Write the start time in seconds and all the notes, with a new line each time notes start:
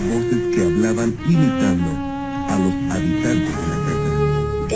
0.00 F4
1.18 D#4
1.33 C4
1.78 C#4
2.94 D#4
3.52 G#4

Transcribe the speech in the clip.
voces que hablaban imitando a los habitantes de la casa.